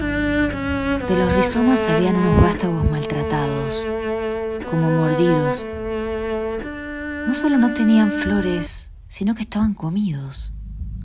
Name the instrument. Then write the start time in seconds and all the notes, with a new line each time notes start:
cello
0.00 D4
0.52 C#4
1.00 B3
1.53 A3
2.02 G#3
2.57 A3
4.63 B3
5.57 A3
6.62 D4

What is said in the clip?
De los rizomas salían unos vástagos maltratados, como mordidos. No solo no tenían flores, sino que estaban comidos.